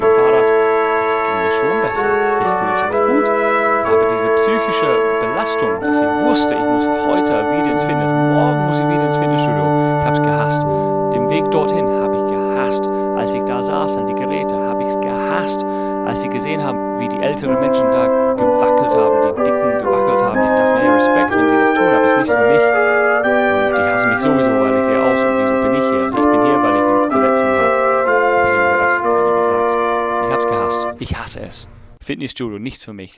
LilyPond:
<<
  \new Staff \with { instrumentName = "trumpet" } { \time 4/4 \tempo 4 = 62 cis''2~ cis''8 d''8 e''4 | cis''2 fis''2~ | fis''2. g''4~ | g''1~ |
g''1~ | g''4 gis''4 g''4 f''4 | g''8 f''8 e''2 d''4 | e''4 f''4 d''2 | }
  \new Staff \with { instrumentName = "horn" } { \time 4/4 a'2. b'4 | a'1~ | a'2. b'4~ | b'1~ |
b'2 c''4 b'8 c''8 | d''8 b'8 c''4 ais'8 c''8 d''4~ | d''4 c''2 a'8 b'8 | c''2 ais'2 | }
  \new Staff \with { instrumentName = "trombone" } { \time 4/4 e'2 fis'4 e'4~ | e'2 d'2~ | d'1~ | d'1~ |
d'2 e'4 d'4 | g'8 f'8 dis'8 f'8 g'8 a'8 ais'8 gis'8 | g'2. f'4 | g'4 f'2. | }
  \new Staff \with { instrumentName = "tuba" } { \time 4/4 a2 gis8 fis8 gis4 | a2 d'2 | d2. g4~ | g1~ |
g2 c'4 b8 a8 | b8 g8 c'8 d'8 dis'4 ais4 | b4 c'2 d'4 | c'8 ais8 a4 ais2 | }
>>